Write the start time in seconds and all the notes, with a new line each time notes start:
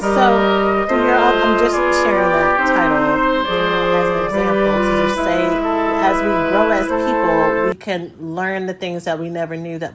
0.00 G3 G4 A#4 D#5
0.87 A3 F4 C5
1.71 B3 G#4 D5
2.15 G4
2.57 C4 D#4 C5
3.01 C5
3.44 F3 G#4 D5
4.30 G3 G4 B4
4.73 F4
5.13 G#3 E4 E5
5.63 A4
6.06 B4
6.88 A3 A4 C5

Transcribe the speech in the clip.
So, through your own, I'm just sharing that title in general as an example to just say, as we grow as people, we can learn the things that we never knew that